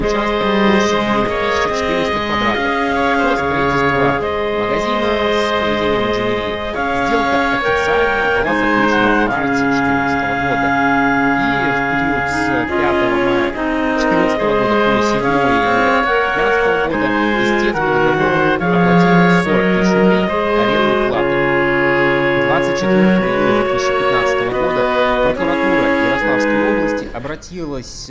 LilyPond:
<<
  \new Staff \with { instrumentName = "clarinet" } { \time 4/4 \tempo 4 = 71 dis''2. f''4~ | f''4 dis''2. | f''4 g''4 gis''8 fis''8 f''4~ | f''2. dis''8 cis''8 |
dis''2 f''4 fis''4 | gis''4 fis''4 f''4 dis''4~ | dis''4 cis''2.~ | cis''4 dis''4 cis''4 b'4 | }
  \new Staff \with { instrumentName = "oboe" } { \time 4/4 c''4. cis''8 dis''4. cis''16 c''16 | cis''4 c''2. | cis''2 c''4 gis'4~ | gis'1~ |
gis'8 ais'8 c''4 cis''2 | c''4 ais'8 c''8 cis''4. ais'8 | c''4 gis'2 ais'8 b'8 | cis''4 b'4 gis'2 | }
  \new Staff \with { instrumentName = "clarinet" } { \time 4/4 gis'1~ | gis'1~ | gis'4 ais'4 dis'4 cis'4~ | cis'2~ cis'8 dis'8 f'4 |
dis'4 gis'2 ais'4 | dis'8 f'8 fis'4 gis'4 ais'4 | gis'8 fis'8 f'2 fis'4~ | fis'2 e'4 dis'4 | }
  \new Staff \with { instrumentName = "cello" } { \time 4/4 gis8 g8 gis8 ais8 c'8 gis8 cis'4 | cis4 gis2. | cis'4 ais4 gis4 cis4~ | cis2. cis'4 |
c'4 gis4 cis'8 c'8 ais4 | gis4 dis4 f4 fis4 | gis4 cis2 fis8 gis8 | ais4 b4 cis'4 gis4 | }
>>